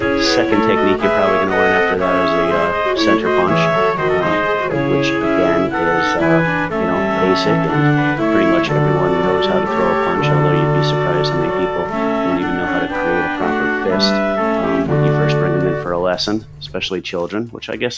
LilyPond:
<<
  \new Staff \with { instrumentName = "clarinet" } { \time 4/4 \tempo 4 = 121 cis''4. dis''8 e''4 fis''4 | e''4. dis''8 cis''8 dis''8 e''4 | dis''4. cis''4 e''4 fis''8~ | fis''8 gis''4 e''2 fis''8~ |
fis''8 e''4 d''2 cis''8~ | cis''8 d''2.~ d''8 | e''4 fis''4 g''4 fis''4 | e''2 d''2 | }
  \new Staff \with { instrumentName = "trumpet" } { \time 4/4 gis'4 a'4 b'8 cis''8 dis''4 | cis''4 c''4 cis''8 c''8 cis''4 | c''16 a'16 c''4 gis'2 a'8~ | a'8 b'4 a'2~ a'8 |
b'8 cis''4 a'2~ a'8~ | a'1~ | a'2 b'4 fis'4 | b'4 a'8 g'8 fis'2 | }
  \new Staff \with { instrumentName = "viola" } { \time 4/4 e'4. fis'8 gis'4 a'4 | gis'4.~ gis'16 fis'16 e'8 fis'8 gis'8 a'8 | fis'8 dis'8 gis'16 fis'16 e'2~ e'8 | dis'8 e'8 d'8 cis'2 d'8~ |
d'8 e'4 fis'2 g'8~ | g'8 fis'2.~ fis'8 | cis'4 d'2.~ | d'4 cis'4 a2 | }
  \new Staff \with { instrumentName = "double bass" } { \time 4/4 cis'8 b8 a4 gis8 ais8 b8 c'8 | cis'4 gis4 a4 e8 fis8 | dis8 gis4 cis4 cis'4 b8~ | b8 e4 a8 g8 fis8 e8 d8~ |
d8 a4 d4 fis8 g8 a8~ | a8 d2~ d8 fis4 | a4 d'8 cis'8 b4 a4 | g4 a4 d2 | }
>>